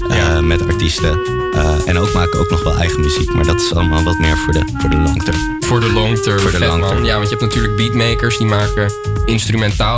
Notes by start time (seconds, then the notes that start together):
0.00 F4
0.95 F#4
1.88 G#4
2.82 F#4
3.24 F4
3.76 D#4
4.70 C#4
5.16 D#4
5.60 F4
6.07 G4
6.58 G#4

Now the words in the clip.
met artiesten. En ook maken ook nog wel eigen muziek. Maar dat is allemaal wat meer voor de, voor de long term. Voor de long term. Voor de vet, man. Ja, want je hebt natuurlijk beatmakers die maken instrumentaal.